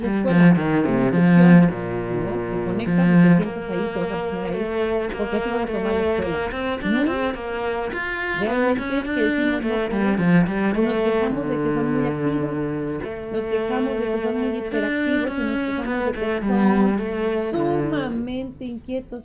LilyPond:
\new Staff \with { instrumentName = "cello" } { \time 4/4 \tempo 4 = 106 g8 f8 dis8 c8 f4 ais,4~ | ais,4 f4 ais2 | a4 ais4 a4 ais8 c'8 | d'8 c'8 ais4 f'4 b8 cis'8 |
d'4 a8 g8 f8 g8 a4 | d2. a4~ | a2 d'4 cis'4 | b8 a8 g4 a4 d4 | }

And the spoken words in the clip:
la escuela, es una instrucción, ¿no? Te conectas y te sientas ahí, te vas a poner ahí, porque así vas a tomar la escuela. No, realmente es que decimos no podemos. O nos quejamos de que son muy activos, nos quejamos de que son muy hiperactivos y nos quejamos de que son sumamente inquietos,